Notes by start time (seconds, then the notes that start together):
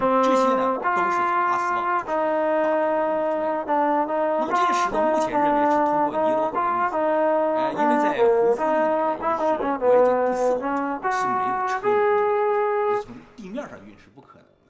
0.00 C4
0.83 F4
2.06 D#4
3.66 D4
4.07 D#4
4.50 F4
4.93 D#4
5.31 D4
6.12 D#4
6.55 F4
6.91 D#4
7.76 D4
8.16 A#3
8.57 D#4
9.21 E4
9.39 D#4
9.61 C#4
9.79 B3
10.60 C#4
11.03 F#4
11.82 G#4